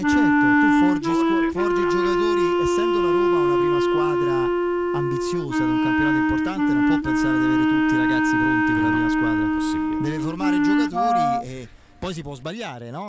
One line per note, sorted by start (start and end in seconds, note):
0.00 1.00 D4
1.00 1.52 E4
1.54 5.48 F4
5.48 6.51 D#4
6.55 7.01 D4
7.01 10.34 D#4
10.38 10.90 D4
10.91 11.42 A#3